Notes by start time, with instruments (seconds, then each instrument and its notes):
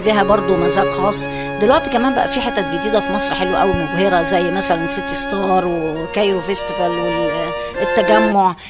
0.00 cello C#3, viola F4, violin G#4 C#5
1.19 violin C#5 G#5
1.79 cello C#4
5.66 cello A#3
5.95 violin A#5
6.56 violin D5
7.74 cello F4, violin C5 A5
8.06 viola E4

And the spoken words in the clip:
لها برضو مذاق خاص. دلوقتي كمان بقى في حتت جديدة في مصر حلوة قوي مبهرة زي مثلا سيتي ستار وكايرو فيستيفال والتجمع.